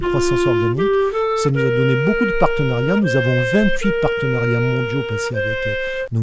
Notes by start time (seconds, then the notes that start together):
0.01 F4
0.76 G4
1.12 A4
1.54 A#4
3.02 C5
3.81 A#4
5.32 C5